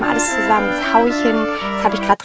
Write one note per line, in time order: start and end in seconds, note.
0.00 0.28 D4
0.00 0.26 F4
0.00 0.79 F5
0.00 0.54 A5
0.26 0.54 C4
0.26 0.53 E4
0.54 0.80 B3
0.54 0.82 D4
0.54 1.05 G5
0.79 1.06 C#4
0.79 1.07 E4
0.79 1.32 E5
1.05 1.59 D4
1.05 1.34 F4
1.05 1.58 F5
1.33 1.58 A4
1.33 1.86 D5
1.58 2.13 G3
1.58 1.85 A#4
1.58 1.86 E5
1.87 2.13 E4
1.87 2.02 C#5
1.87 2.00 F5
2.00 2.13 B4
2.00 2.13 G5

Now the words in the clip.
mal alles zusammen, jetzt hau ich hin, jetzt habe ich gerade